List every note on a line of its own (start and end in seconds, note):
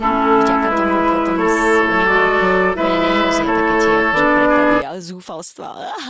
0.00 0.69 A3
0.00 0.71 C#4
0.00 1.39 E4
0.00 0.69 A4
0.69 1.36 G#3
0.69 2.06 E4
0.69 1.37 B4
1.36 2.05 A3
1.36 2.76 A4
1.36 2.06 C#5
2.06 2.40 G#3
2.06 2.74 F#4
2.06 2.75 D5
2.40 2.74 F#3
2.74 3.46 G#3
2.74 4.12 E4
2.74 3.45 B4
2.74 3.45 E5
3.46 4.12 A3
3.46 4.48 A4
3.46 4.13 C#5
4.12 4.81 B3
4.12 4.82 D4
4.12 4.82 D5
4.48 4.82 G#4